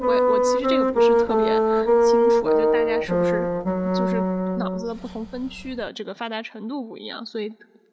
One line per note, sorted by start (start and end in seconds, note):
0.00 0.61 B3
0.62 0.92 C4
0.94 1.25 A#3
1.28 1.85 A3
1.85 2.43 A#3
2.43 3.03 D#3
3.07 3.64 F3
3.64 4.85 F#3